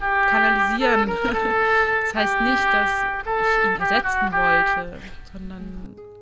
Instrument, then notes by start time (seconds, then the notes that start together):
oboe
0.00 G4
0.79 A4
1.06 A#4
1.32 A4
2.15 G4
3.25 A4
3.79 G4
4.03 F#4
4.31 G4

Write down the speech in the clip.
kanalisieren. Das heißt nicht, dass ich ihn ersetzen wollte, sondern